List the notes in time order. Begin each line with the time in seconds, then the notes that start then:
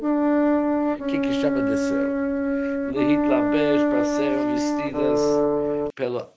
0.00 D4
0.98 C#4
2.94 D4
4.91 D3